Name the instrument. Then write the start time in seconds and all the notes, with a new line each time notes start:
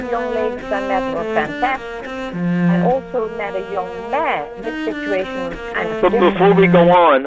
cello
0.00 B3
0.61 C4
1.16 A3
1.46 D4
1.75 A#3
2.05 C4
2.32 F3
2.91 A#3
4.63 D#4
4.91 D4
5.22 C4
5.54 A#3
5.76 A3
6.07 G3
6.35 F3